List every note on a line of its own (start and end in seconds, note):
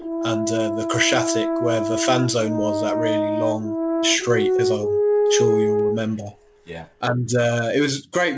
0.00 2.39 E4
2.39 3.59 D#4
3.59 4.19 E4
4.19 4.79 F#4
4.79 5.99 G#4